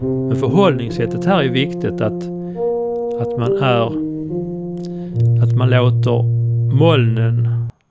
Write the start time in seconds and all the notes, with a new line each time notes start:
0.00 C3
0.87 F3
2.54 A#3
3.43 G3
3.85 D#3
4.29 F3
5.13 A#2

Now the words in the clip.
Men förhållningssättet här är viktigt att, att man är, att man låter molnen